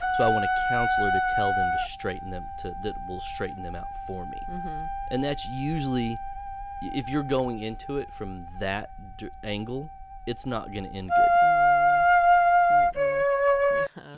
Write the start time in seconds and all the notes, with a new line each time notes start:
0.00 F#5
1.84 G5
11.08 F5
12.94 C#5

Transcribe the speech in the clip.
So I want a counselor to tell them to straighten them to that will straighten them out for me, and that's usually if you're going into it from that d- angle, it's not going to end good. No. Mm-mm. Yeah.